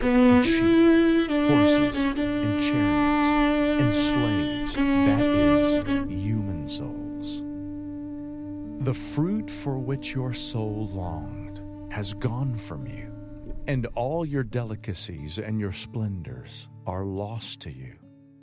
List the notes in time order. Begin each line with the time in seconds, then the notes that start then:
0.02 B3
0.45 E4
1.28 D4
1.93 C#4
2.15 D4
4.75 C#4
5.18 D4
5.86 C#4
6.04 D4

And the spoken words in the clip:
and sheep, horses, and chariots, and slaves, that is, human souls. The fruit for which your soul longed has gone from you, and all your delicacies and your splendors are lost to you,